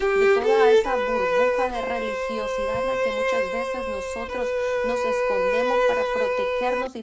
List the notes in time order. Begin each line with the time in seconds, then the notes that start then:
0.00 G4
0.43 A4
0.84 B4
1.73 C5
4.28 B4